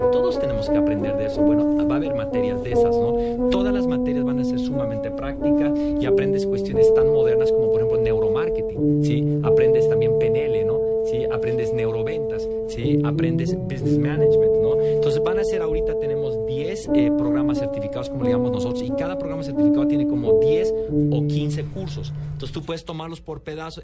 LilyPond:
\new Staff \with { instrumentName = "tuba" } { \time 4/4 \tempo 4 = 89 b8 cis'8 d'8 cis'8 d'4 cis'8 b8 | ais4 b2 cis'4 | d'4 g4 a2~ | a4 d4 a2~ |
a2. d8 e8 | fis8 d8 a2.~ | a4 d'4 cis'4 b4 | cis'4 d'4 a4 d4 | }